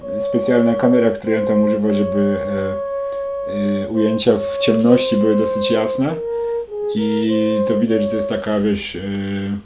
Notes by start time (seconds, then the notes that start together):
0.00 C#5
1.23 C5
1.82 C#5
3.93 C5
4.26 C#5
4.83 C5
6.06 A#4
6.67 G#4
6.97 A#4
7.27 C5
7.87 C#5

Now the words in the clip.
specjalna kamera, której on tam używa, żeby e, e, ujęcia w ciemności były dosyć jasne. I to widać, że to jest taka, wiesz,